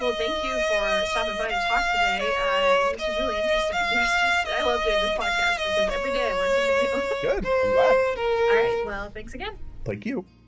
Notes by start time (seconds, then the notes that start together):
0.00 D#5
1.49 F5
2.19 C#5
2.98 D#5
3.72 F5
4.44 D#5
5.21 F5
5.57 D#5
5.89 C#5
7.43 C5
8.15 A#4